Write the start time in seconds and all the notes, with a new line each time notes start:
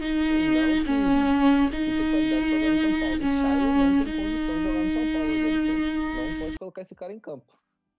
0.00 D#4
0.85 C#4
1.72 D#4
3.20 C#4
4.06 D#4